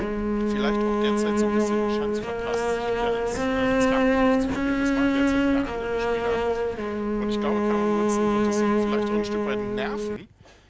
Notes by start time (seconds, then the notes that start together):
0.00 G#3
2.22 A#3
3.36 C4
4.54 C#4
5.65 A#3
6.77 G#3